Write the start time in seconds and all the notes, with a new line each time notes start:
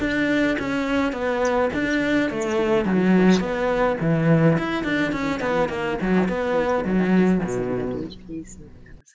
0.00 D4
0.59 C#4
1.12 B3
1.73 D4
2.30 A3
2.85 F#3
3.39 B3
4.00 E3
4.58 E4
4.83 D4
5.12 C#4
5.40 B3
5.69 A#3
6.01 F#3
6.28 B3
6.84 F#3
7.43 B2